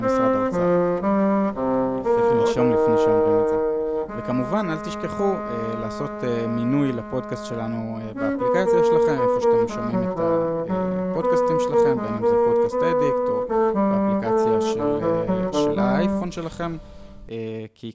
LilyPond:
\new Staff \with { instrumentName = "bassoon" } { \time 4/4 \tempo 4 = 118 c'4 f4 g4 c4 | ais4 dis2. | gis1~ | gis1 |
cis'8 b8 ais4 b8 ais8 gis8 fis8 | e4 fis4 b4 ais8 gis8 | ais4 b4. a8 g4 | a4 d8 e8 fis8 d8 g4 | }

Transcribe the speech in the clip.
משרד האוצר. יפה מאוד. צריך לנשום לפני שאומרים את זה. וכמובן, אל תשכחו אה, לעשות אה, מינוי לפודקאסט שלנו אה, באפליקציה שלכם, איפה שאתם שומעים את הפודקאסטים שלכם, בין אם זה פודקאסט אדיקט או באפליקציה של, אה, של האייפון שלכם, אה, כי